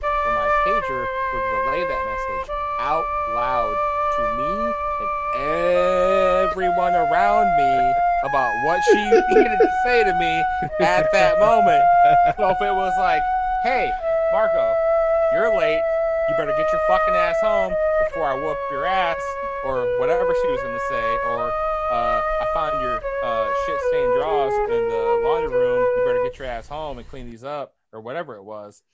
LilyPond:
\new Staff \with { instrumentName = "flute" } { \time 4/4 \tempo 4 = 73 d''4 c''2 d''4~ | d''2. dis''4 | f''2 gis''4 fis''4~ | fis''4 dis''4 f''4 fis''4~ |
fis''4 e''2. | dis''4 e''8 dis''8 cis''2 | b'4 cis''4 dis''2 | cis''4 b'8 gis'8 ais'4 b'4 | }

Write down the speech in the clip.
where my pager would relay that message out loud to me and everyone around me about what she needed to say to me at that moment. So if it was like, hey, Marco, you're late. You better get your fucking ass home before I whoop your ass, or whatever she was going to say, or uh, I found your uh, shit stained drawers in the laundry room. You better get your ass home and clean these up, or whatever it was.